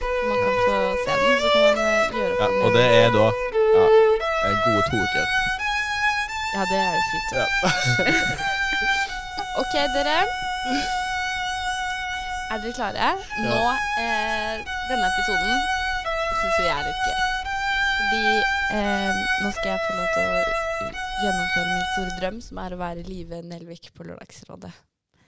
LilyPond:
\new Staff \with { instrumentName = "violin" } { \time 4/4 \tempo 4 = 86 b'4. cis''8 d''8 e''8 b'4~ | b'4 a'4 e''4 fis''4 | gis''4 a''4. g''8 fis''4 | g''4 fis''2.~ |
fis''2. gis''4~ | gis''4 fis''2 e''4 | fis''4 g''2 fis''4 | e''2 fis''2 | }